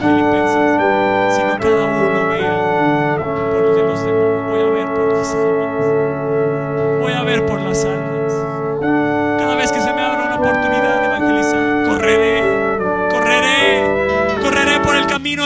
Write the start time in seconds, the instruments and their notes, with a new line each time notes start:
0.00 tuba D4, trombone D4, horn A4, trumpet F#5
0.78 tuba G3, horn B4, trumpet G5
1.59 tuba A3, trombone C#4, horn A4, trumpet E5
1.97 tuba G3
2.37 tuba F#3, trombone D4, trumpet F#5
2.77 tuba D3
3.17 tuba A3, trombone C#4, trumpet E5
8.80 tuba D4, trombone D4, trumpet F#5
9.60 tuba C#4
10.37 tuba B3, horn B4, trumpet G5
10.77 tuba C#4
11.18 tuba D4, horn A4, trumpet F#5
11.99 tuba A3, trombone C#4, trumpet E5
12.40 tuba G3
12.78 tuba F#3, trombone D4, trumpet D5
13.56 tuba G3, horn B4, trumpet E5
13.97 trombone E4
14.36 trombone C#4, horn E4, trumpet A4